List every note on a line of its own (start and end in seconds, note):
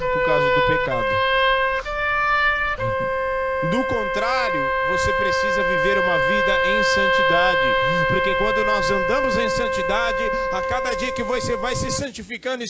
0.00 0.89 B4
0.89 1.82 C5
1.85 2.77 D5
2.77 12.00 C5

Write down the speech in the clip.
Por causa do pecado. Do contrário, você precisa viver uma vida em santidade, porque quando nós andamos em santidade, a cada dia que você vai se santificando e